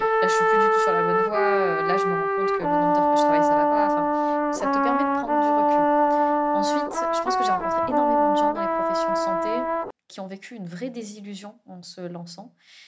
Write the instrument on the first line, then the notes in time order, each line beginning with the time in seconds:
trombone
0.00 A4
1.33 G4
2.62 D4
4.62 C#4
5.25 D4
6.93 E4
7.26 F#4
7.60 E4
7.90 D4
8.55 E4